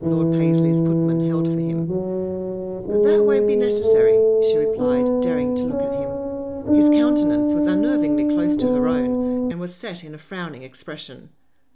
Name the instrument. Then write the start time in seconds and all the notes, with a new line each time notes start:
tuba
0.01 E3
1.87 F#3
2.87 G#3
3.81 A3
4.78 B3
5.69 C#4
6.66 D4
8.60 B3